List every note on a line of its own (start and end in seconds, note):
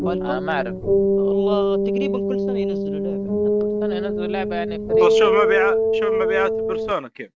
0.00 0.81 F#3
0.86 3.27 G3
3.27 4.88 G#3
4.88 6.91 A3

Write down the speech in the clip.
أنا ما أعرف. والله تقريبا كل سنة ينزلوا لعبة. كل سنة ينزلوا لعبة يعني فريق شوف مبيعات شوف مبيعات البرسونا كيف.